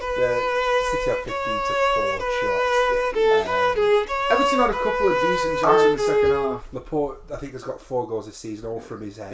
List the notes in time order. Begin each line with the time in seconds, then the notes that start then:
0.00 B4
1.28 C#5
2.19 B4
3.14 A4
3.45 B4
3.75 G#4
4.07 C#5
4.72 B4
5.66 A4
5.97 G#4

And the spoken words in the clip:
the City have fifteen to four shots. yeah it was, Um, Everton had a couple of decent chances in the second half. Laporte, I think, has got four goals this season, all from his head.